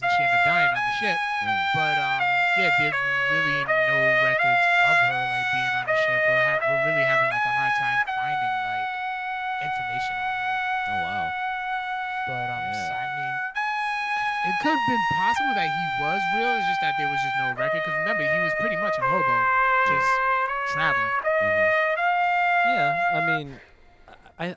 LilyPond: \new Staff \with { instrumentName = "trumpet" } { \time 4/4 \tempo 4 = 82 f''4 gis''4 g''4 f''4 | cis''4 dis''4 f''4 fis''4 | dis''4 e''4 gis''4 fis''4~ | fis''1~ |
fis''2~ fis''8 gis''4. | ais''4 g''2. | dis''2 c''2 | cis''4 dis''4 f''2 | }